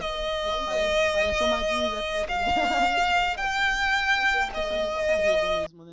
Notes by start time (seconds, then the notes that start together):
0.00 D#5
2.28 F5
3.37 G5
4.54 D#5